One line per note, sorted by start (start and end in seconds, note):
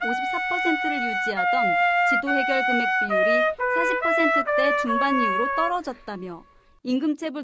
0.00 1.33 F#5
1.36 2.24 F5
2.25 3.09 F#5
3.09 3.53 D#5
3.59 4.01 B4
4.01 4.45 E5
4.46 4.87 D5
4.87 5.76 C#5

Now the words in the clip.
54%를 유지하던 지도 해결 금액 비율이 40%대 중반 이후로 떨어졌다며 임금체불